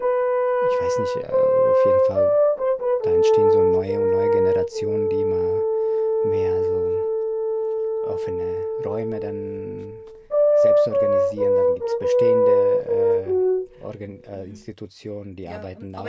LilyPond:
\new Staff \with { instrumentName = "horn" } { \time 4/4 \tempo 4 = 140 b'2. c''4~ | c''4 d''4 c''8 b'8 a'4~ | a'4 ais'2 a'4~ | a'1~ |
a'1~ | a'1 | d''4. cis''4 b'4 ais'8 | b'2 ais'4 fis'4 | }